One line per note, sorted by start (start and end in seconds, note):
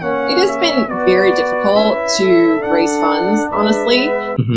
0.00 0.87 A#3
0.00 0.88 C#4
0.00 0.87 C#5
0.00 0.44 F#5
0.47 0.88 E5
0.87 1.74 B3
0.87 1.74 F#4
0.87 2.19 B4
0.87 1.75 D5
1.74 2.62 C#4
1.74 2.59 E4
1.74 2.62 E5
2.19 3.50 A4
2.59 3.89 D4
2.59 3.50 D4
2.59 3.49 F#5
3.51 4.37 G#3
3.51 4.37 B4
3.51 4.37 E5
3.95 4.37 B3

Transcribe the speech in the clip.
It has been very difficult to raise funds honestly. Mm-hmm.